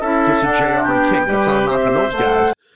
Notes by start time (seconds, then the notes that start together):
0.00 C#4 E4 A4 E5
0.42 D4 F#5
0.83 B3 G4 G5
1.25 G3 G4 B4
1.67 C4 C5 E5
2.12 A3 A4 F#5